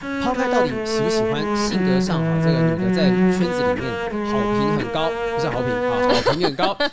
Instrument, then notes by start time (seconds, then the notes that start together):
cello
0.01 C#4
0.34 B3
0.70 A3
1.36 G#3
1.72 F#3
2.09 E3
2.77 F#3
3.41 B3
3.79 A#3
4.10 G#3
4.82 A#3
5.54 B3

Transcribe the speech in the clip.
抛开到底喜不喜欢，性格上哈，这个女的在圈子里面好评很高，不是好评啊， 好评很高，